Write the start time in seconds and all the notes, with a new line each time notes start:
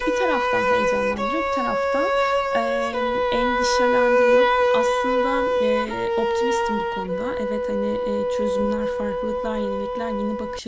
0.00 B4
1.17 C#5
2.93 B4
5.89 A#4
7.06 B4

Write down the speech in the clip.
bir taraftan heyecanlandırıyor, bir taraftan e, endişelendiriyor. Aslında e, optimistim bu konuda. Evet hani e, çözümler, farklılıklar, yenilikler, yeni bakış